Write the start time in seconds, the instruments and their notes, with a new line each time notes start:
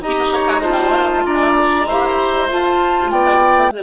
0.00 bassoon D#4, clarinet G4, oboe D#5, flute A#5
0.33 oboe C#5
0.61 clarinet F4, oboe C5, flute A5
1.25 bassoon D4, oboe D5, flute A#5
1.87 bassoon E4, clarinet G4, oboe C5
2.48 clarinet F4, bassoon F4, flute A5
3.10 bassoon B3, oboe D5, flute G5